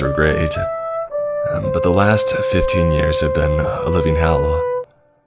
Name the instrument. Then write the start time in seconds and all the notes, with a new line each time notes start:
horn
0.00 D5
0.54 E5
1.10 D5
1.63 C5
3.77 B4